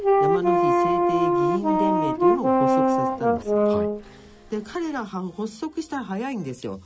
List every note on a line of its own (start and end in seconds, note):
0.00 0.39 G4
0.39 1.59 F4
1.59 2.17 D#4
2.17 2.37 F4
2.39 3.18 C4
3.18 3.38 A#3
3.41 4.01 G#3